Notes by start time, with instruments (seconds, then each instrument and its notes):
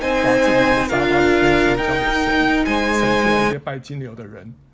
0.00 cello C4, viola D#4, violin C5 G#5
0.87 cello D4, viola F4, violin A#4 F5
1.77 cello D#4, viola D#4, violin G5
2.65 cello G#3, violin C5 G#5